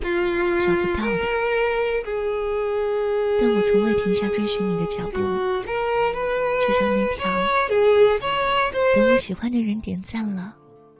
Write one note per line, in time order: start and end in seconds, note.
0.03 1.01 F4
1.01 2.03 A#4
2.04 5.12 G#4
5.12 5.63 F#4
5.66 6.14 A#4
6.14 7.16 B4
7.19 7.69 C#5
7.69 8.20 G#4
8.20 8.72 C#5
8.73 9.21 C5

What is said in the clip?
找不到的。但我从未停下追寻你的脚步，就像那条，等我喜欢的人点赞了，